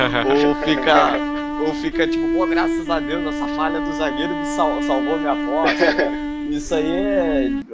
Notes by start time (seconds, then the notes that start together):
0.00 D4
1.93 E4
2.85 D4
6.70 C#4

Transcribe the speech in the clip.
ou fica, ou fica tipo, pô, graças a Deus, essa falha do zagueiro me sal, salvou minha aposta. Isso aí é,